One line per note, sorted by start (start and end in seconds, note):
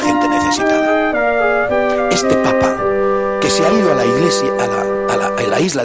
0.00 0.55 D4
0.00 0.56 F4
0.00 0.56 F5
0.00 0.57 A#5
0.56 1.12 D#4
0.56 0.83 G4
0.56 1.11 D#5
0.56 1.13 G5
0.86 1.14 G#4
1.11 1.67 A#3
1.11 1.39 A#4
1.11 2.21 D5
1.11 1.68 F5
1.39 1.67 G#4
1.68 2.21 B3
1.68 5.65 G4
1.68 1.97 G5
1.97 2.23 F5
2.21 2.76 C4
2.21 2.76 C5
2.21 2.77 D#5
2.77 5.65 G3
2.77 5.65 B4
2.77 5.65 D5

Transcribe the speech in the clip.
gente necesitada. Este Papa, que se ha ido a la iglesia, a la, a la isla